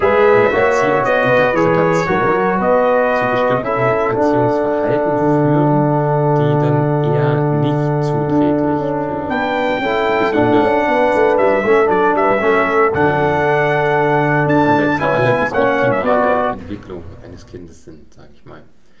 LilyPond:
<<
  \new Staff \with { instrumentName = "trumpet" } { \time 4/4 \tempo 4 = 116 e''2 dis''4 cis''4~ | cis''4 dis''2 e''4 | fis''1~ | fis''1~ |
fis''2 g''2 | fis''2 e''4 d''8 e''8~ | e''4 fis''2. | a''4 gis''4 fis''8. e''16 d''4 | }
  \new Staff \with { instrumentName = "horn" } { \time 4/4 b'4 cis''4. b'4. | ais'4 b'2 a'4~ | a'1~ | a'1~ |
a'2 b'4 a'4~ | a'4 b'4. a'4 b'8 | a'1~ | a'4 b'4 cis''4 b'4 | }
  \new Staff \with { instrumentName = "trombone" } { \time 4/4 gis'4 fis'2 gis'4 | fis'2. e'4 | d'1~ | d'1~ |
d'2. e'4 | d'2~ d'8 cis'8 d'4 | cis'4 d'2.~ | d'4 e'4 cis'4 fis'4 | }
  \new Staff \with { instrumentName = "tuba" } { \time 4/4 gis4 ais4 b4 e4 | fis4 b2 cis'4 | d'2 d2~ | d1 |
d'4 cis'4 b4 cis'4 | d'8 cis'8 b8 a8 g8 a8 fis8 g8 | a4 d2. | d'4 cis'8 b8 ais4 b4 | }
>>